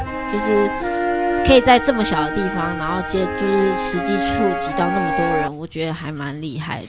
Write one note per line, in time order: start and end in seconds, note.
0.00 0.78 C4
0.00 0.80 D#4
0.00 0.82 C5
0.00 0.80 G#5
0.80 1.58 D4
0.80 1.58 F4
0.80 3.14 A#4
0.80 1.58 F5
1.58 3.92 D#4
1.58 3.14 D#4
1.58 3.15 G5
3.14 3.92 C4
3.14 4.68 G#4
3.14 3.93 G#5
3.92 5.47 C#4
3.92 4.72 C#4
3.92 4.70 F5
4.68 5.48 A#3
4.68 5.46 C#5
4.68 5.48 G5